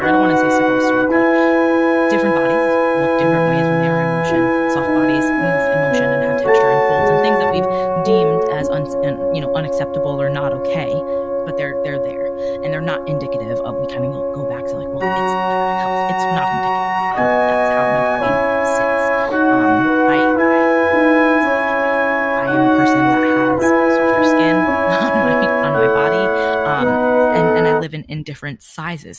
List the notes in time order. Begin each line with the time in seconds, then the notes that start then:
0.00 D#4 F#4 B4 F#5
1.08 E4 G#5
3.20 E3
4.30 E4
4.84 D#4
5.36 C#4 C#5
5.90 B3
6.43 A3 F#4 A5
6.97 G#3
7.52 F#3 G#5
8.04 A3
8.57 C#4 F4
15.00 F#3 F#4 A#5
17.13 B3 D#5 G#5
18.19 E4 C#5
18.25 C#4
19.30 D#4 F#4 F#5
19.84 B4
20.35 E4 G#5
20.92 D#4
21.41 C#4 C#5
22.46 D#4 F#4 F#5
23.05 B4
23.58 E4 G#5
24.12 D#4
24.65 C#4 C#5
25.21 B3
25.73 A3 F#5
26.77 B3 D#4 B4
27.31 A4